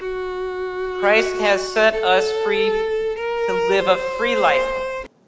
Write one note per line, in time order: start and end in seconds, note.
0.00 1.89 F#4
1.92 3.16 A4
3.16 3.78 A#4
3.78 5.04 C5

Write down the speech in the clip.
Christ has set us free to live a free life